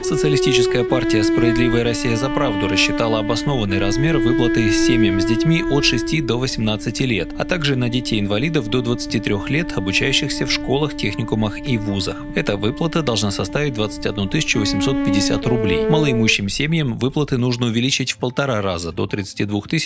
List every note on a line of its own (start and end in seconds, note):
0.00 0.89 F#4
0.89 1.81 E4
1.83 3.67 D4
3.67 6.44 E4
6.44 14.51 D4
14.52 15.42 C#4
15.42 16.34 A3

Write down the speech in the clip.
Социалистическая партия «Справедливая Россия за правду» рассчитала обоснованный размер выплаты семьям с детьми от 6 до 18 лет, а также на детей-инвалидов до 23 лет, обучающихся в школах, техникумах и вузах. Эта выплата должна составить 21 850 рублей. Малоимущим семьям выплаты нужно увеличить в полтора раза, до 32